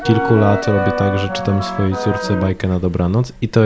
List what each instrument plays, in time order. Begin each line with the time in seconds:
0.00 bassoon A#3, clarinet C#4, oboe F#4, flute F#5
0.34 flute E5
0.61 clarinet B3, bassoon B3, flute D5
1.26 bassoon F#3, clarinet A#3, flute C#5
1.58 oboe E4
1.88 bassoon G#3, clarinet B3, oboe D#4, flute B4
2.21 bassoon F#3, clarinet D#4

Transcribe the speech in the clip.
kilku lat robię tak, że czytam swojej córce bajkę na dobranoc, i to